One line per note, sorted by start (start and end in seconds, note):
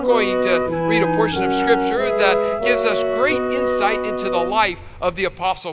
0.00 0.65 B3
0.00 1.31 B4
0.00 0.69 D#5
0.06 0.70 F#4
0.66 1.31 E3
0.66 1.01 E4
0.66 1.33 G#5
1.01 1.31 D#4
1.31 1.95 F#3
1.31 1.96 C#4
1.31 1.97 A#4
1.31 1.97 F#5
1.95 2.59 G#3
1.95 2.61 G#4
1.95 2.59 B4
1.95 3.25 E5
2.59 3.24 A#3
2.59 4.56 F#4
2.59 3.24 C#5
3.25 4.58 B3
3.25 4.58 B4
3.25 4.54 D#5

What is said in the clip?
going to read a portion of Scripture that gives us great insight into the life of the Apostle